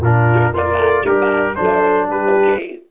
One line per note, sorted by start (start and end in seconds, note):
0.00 0.52 A#2
0.00 0.53 D4
0.00 0.53 F4
0.00 0.55 A#4
0.53 0.78 A#3
0.53 1.05 F4
0.53 1.05 A#4
0.53 1.06 D5
0.78 1.02 A3
1.02 1.54 G3
1.02 1.57 D4
1.02 1.56 G4
1.02 1.55 A#4
1.55 2.08 F#3
1.55 2.59 D4
1.55 2.07 A4
1.55 2.07 C5
2.07 2.59 G3
2.07 2.59 G4
2.07 2.59 B4